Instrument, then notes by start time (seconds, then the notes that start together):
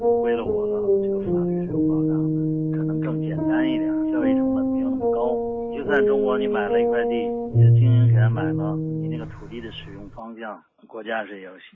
tuba
0.00 A#3
0.45 G#3
0.83 G3
1.26 F3
1.69 D#3
3.37 D#4
4.20 C4
5.00 A#3
5.85 G#3
6.67 A#3
7.53 A#2
8.33 D#3